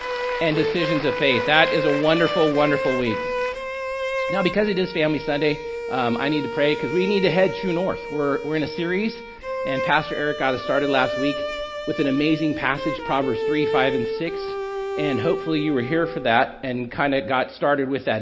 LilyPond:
\new Staff \with { instrumentName = "violin" } { \time 4/4 \tempo 4 = 118 b'4 a'8 c''8 b'4 c''4 | d''4 c''4 b'4 c''4~ | c''4 ais'2.~ | ais'1~ |
ais'2~ ais'8 c''4 d''8~ | d''1~ | d''4 c''8 ais'8 a'2 | g'1 | }